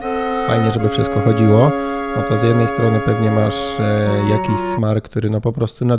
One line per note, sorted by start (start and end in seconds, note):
0.00 0.75 C4
0.00 0.75 A4
0.00 0.77 D#5
0.00 0.76 F#5
0.75 3.22 C#4
0.75 4.02 G#4
0.75 4.79 C#5
0.75 4.03 F5
3.22 3.99 C#3
4.04 4.79 F#3
4.04 4.42 F#4
4.04 4.79 A#5
4.43 4.79 F4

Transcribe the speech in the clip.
fajnie, żeby wszystko chodziło, no to z jednej strony pewnie masz e, jakiś smar, który no po prostu na